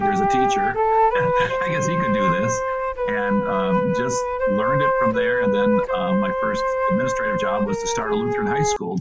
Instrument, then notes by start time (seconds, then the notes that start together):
flute
0.00 G4
0.74 A4
1.10 B4
1.48 C5
2.96 B4
4.39 C5
5.12 B4
5.87 C5
7.66 A#4
8.04 G#4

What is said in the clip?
There's a teacher. I guess he could do this and um, just learned it from there. And then uh, my first administrative job was to start a Lutheran high school in